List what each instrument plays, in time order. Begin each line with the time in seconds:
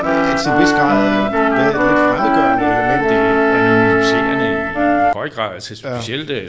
0.00 bassoon E3, clarinet C#4, oboe G4, flute E5
0.42 bassoon D3, clarinet D4, oboe F#4, flute F#5
0.87 bassoon G3, oboe B4, flute E5
1.28 bassoon A3, clarinet C#4, oboe A4
1.50 oboe G4
1.72 bassoon B3, clarinet D4, oboe F#4, flute D5
2.16 bassoon C#4, oboe E4, clarinet E4, flute G5
2.57 bassoon D4, clarinet D4, oboe A4, flute F#5
2.99 bassoon A3, clarinet C#4, flute E5
4.72 clarinet D4, bassoon D4, flute F5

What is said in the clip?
øh, til en vis grad øh, været et lidt fremmedgørende element. Det er anonymiserende i, i høj grad, til specielt ja.